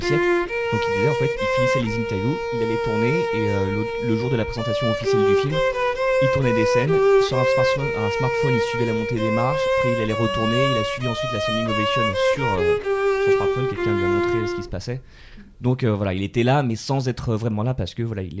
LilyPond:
\new Staff \with { instrumentName = "violin" } { \time 4/4 \tempo 4 = 131 f'4 ais'2 c''4 | ais'1~ | ais'2 d''4 g'4 | c''8 b'8 c''4 b'4 g'4 |
c''4 ais'2. | c''2 cis''2 | dis''4. cis''4 c''8 ais'8 gis'8 | g'2 f'2 | }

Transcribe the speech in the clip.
siècle. Donc, il disait, en fait, il finissait les interviews, il allait tourner. Et euh, le, le jour de la présentation officielle du film, il tournait des scènes. Sur un smartphone, un smartphone, il suivait la montée des marches. Après, il allait retourner. Il a suivi ensuite la standing ovation sur euh, son smartphone. Quelqu'un lui a montré ce qui se passait. Donc euh, voilà, il était là, mais sans être vraiment là parce que voilà, il